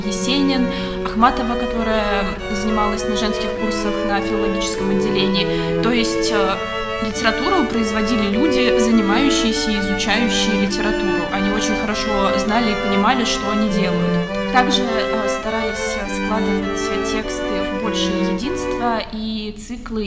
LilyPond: <<
  \new Staff \with { instrumentName = "violin" } { \time 4/4 \tempo 4 = 101 cis''2 dis''4 e''4 | fis''8 e''8 dis''4 e''8 d''8 cis''4 | b'2 cis''8 d''8 e''4 | fis''4 e''4 d''4 e''4 |
fis''4 g''4 a''4 g''4 | e''4 f''4 e''4 d''4~ | d''4 e''4 fis''4 g''8 fis''8 | e''4 d''4 cis''4 b'4 | }
  \new Staff \with { instrumentName = "violin" } { \time 4/4 ais'2 b'2 | cis''4 b'2 a'4~ | a'4 gis'4 a'4 cis''4 | d''4 cis''4 b'4 a'4~ |
a'4 b'4 d''2 | c''4 d''4 c''2 | b'4 c''4 d''8 c''8 b'8 a'8 | g'4 fis'8 b'4 ais'8 fis'4 | }
  \new Staff \with { instrumentName = "viola" } { \time 4/4 fis'2. gis'4 | fis'2 e'2 | fis'4 e'2 a'4~ | a'4. g'8 fis'4 e'4 |
d'2 f'4 d'4 | g'2. a'4 | g'2 a'4 d'4~ | d'8 cis'8 d'4 e'4 d'4 | }
  \new Staff \with { instrumentName = "cello" } { \time 4/4 fis2 b4 ais8 gis8 | ais4 b8 a8 gis4 a4 | d4 e4 a2 | d'4 a4 b4 cis'4 |
d'4 g4 d'4 b4 | c'4 b4 c'4 f4 | g4 c'4 a4 g4 | a4 b4 fis4 b,4 | }
>>